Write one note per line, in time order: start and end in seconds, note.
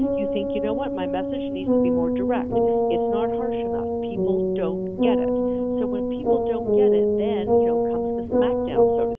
0.00 1.66 C#4
1.66 2.50 B3
2.51 4.15 A#3
4.15 4.98 F#3
4.98 6.23 B3
6.25 6.65 A#3
6.65 7.47 G#3
7.47 8.30 A#3
8.31 8.73 B3
8.74 9.15 A#3